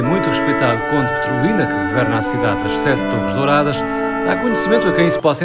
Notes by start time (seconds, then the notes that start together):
0.00 C#4 E4 A4 E5
0.75 D4 F#5
1.88 C#4
2.22 B3 B4
2.59 A3
2.95 G3 E5
3.70 A3 C#4 A4
4.46 D3 F#4 D5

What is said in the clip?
muito respeitado Conde Petrolina, que governa a cidade das Sete Torres Douradas, dá conhecimento a quem se possa